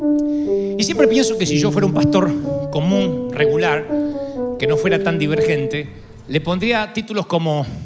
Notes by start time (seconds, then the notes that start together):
0.00 D4
0.45 G3
0.95 A3
1.45 D3
1.93 D4
2.43 C#4
2.91 B3
3.37 A3
3.88 D4
4.11 C#4
4.35 B3
4.61 A3
4.84 G3
5.32 A3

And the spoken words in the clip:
Y siempre pienso que si yo fuera un pastor común, regular, que no fuera tan divergente, le pondría títulos como